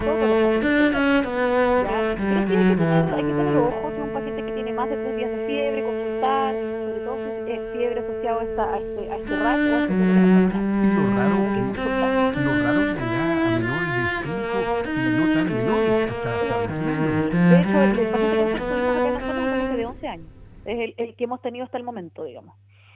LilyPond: \new Staff \with { instrumentName = "cello" } { \time 4/4 \tempo 4 = 97 a4 d'8 cis'8 b4 a8 g8 | fis8 e8 d4 a2~ | a1~ | a2. d'4 |
fis4 g2 c'4 | d'4 e'4 f'4 ais4 | dis'4 a4 ais4 dis4 | f8 g8 a4 b4 c'4 | }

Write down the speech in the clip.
todos los pacientes pediátricos. ¿Ya? Pero sí hay que tener, hay que tener ojo si es un paciente que tiene más de tres días de fiebre, consultar, sobre todo si es fiebre asociado a, esta, a este, a este rash o a estos dolores abdominales. Y lo raro que, lo raro que le da a menores de 5 y no tan menores, hasta, hasta 21 años. Sí, de hecho el, paciente que nosotros tuvimos acá en nosotros es un paciente de 11 años, es el, que hemos tenido hasta el momento, digamos.